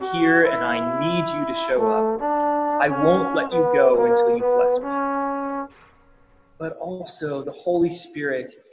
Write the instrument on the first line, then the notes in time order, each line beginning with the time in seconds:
trombone
0.00 F#4
0.43 E4
1.75 A3
2.19 D4
2.85 C#4
3.50 B3
3.95 A#3
4.38 B3
4.81 C#4